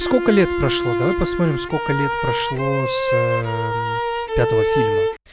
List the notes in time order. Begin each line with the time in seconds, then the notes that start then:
0.00 F4
1.69 A#4
2.58 C5
3.44 A#4
4.27 A4